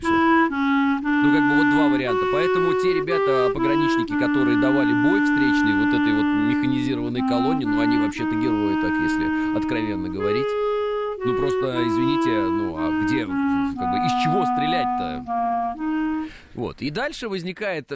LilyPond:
\new Staff \with { instrumentName = "clarinet" } { \time 4/4 \tempo 4 = 118 e'4 cis'4 d'2 | fis'2 g'4 e'4 | d'1~ | d'2 c'4 d'4 |
dis'1 | gis'2 fis'4 e'4~ | e'4 dis'4 cis'4 b4~ | b2 ais4 dis'4 | }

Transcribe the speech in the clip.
все. Ну, как бы вот два варианта. Поэтому те ребята, пограничники, которые давали бой встречный вот этой вот механизированной колонне, ну, они вообще-то герои, так если откровенно говорить. Ну, просто, извините, ну, а где, как бы, из чего стрелять-то? Вот. И дальше возникают